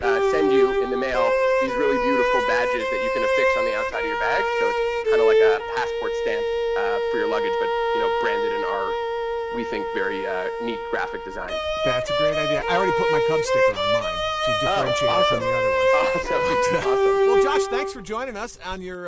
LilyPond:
\new Staff \with { instrumentName = "violin" } { \time 4/4 \tempo 4 = 107 g'2 c''4 b'4~ | b'4 c''2 ais'4~ | ais'4 a'4 ais'2~ | ais'1~ |
ais'1~ | ais'8 dis''4 d''8 dis''8 ais'4. | c''8 d''8 dis''4. d''4 c''8~ | c''4 b'4 g'2 | }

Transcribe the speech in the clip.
uh, send you in the mail these really beautiful badges that you can affix on the outside of your bag. So it's kind of like a passport stamp uh, for your luggage, but you know, branded in our, we think, very uh, neat graphic design. That's a great idea. I already put my Cub sticker on mine to differentiate it Oh, awesome. from the other ones. Awesome, awesome. Well, Josh, thanks for joining us on your